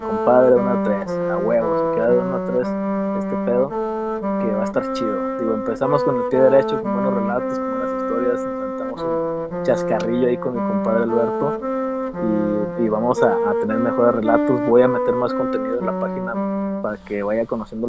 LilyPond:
\new Staff \with { instrumentName = "bassoon" } { \time 4/4 \tempo 4 = 114 a4 g4 f4 e4 | fis4 g2 a4 | g4 c'2 b4 | a4 g4 c'2~ |
c'4 e4 f2 | g4 a4 c'4 f4~ | f4 ais4 c'4 d'4 | b4 c'4 fis4 g4 | }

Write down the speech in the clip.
compadre de una a tres, a huevo, se queda de una a tres este pedo que va a estar chido. Digo, empezamos con el pie derecho, con buenos relatos, con buenas historias, nos sentamos un chascarrillo ahí con mi compadre Alberto y, vamos a, a, tener mejores relatos. Voy a meter más contenido en la página para que vaya conociendo